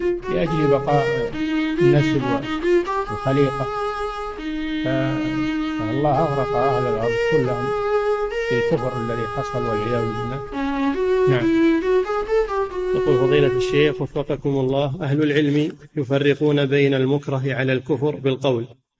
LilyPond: \new Staff \with { instrumentName = "viola" } { \time 4/4 \tempo 4 = 137 f'8 fis'8 gis'4 ais'4 dis'4 | f'8 dis'8 cis'8 dis'8 f'8 g'8 gis'4~ | gis'2 dis'2~ | dis'2 gis'2 |
ais'4 gis'2 ais'4 | gis'1 | cis'4 fis'4 e'4 fis'8 gis'8 | a'8 g'8 fis'2. | }